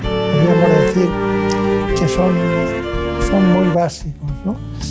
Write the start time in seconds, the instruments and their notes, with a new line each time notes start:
0.00 cello F#3, viola A3, violin A4 D5
0.47 violin C5
0.91 cello G3, viola D4, violin G4 A#4
1.88 cello A3, viola C4, violin C5
2.36 violin F4
2.82 cello A#3, viola A#3, violin D5
3.29 viola D4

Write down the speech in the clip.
podríamos decir que son, son muy básicos, ¿no?